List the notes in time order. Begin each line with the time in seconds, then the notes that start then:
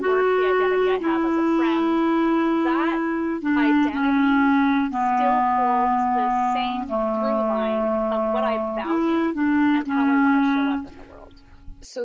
0.00 F#4
0.99 E4
3.42 D4
3.92 C#4
4.90 B3
6.88 A3
8.84 E4
9.33 D4
9.85 C#4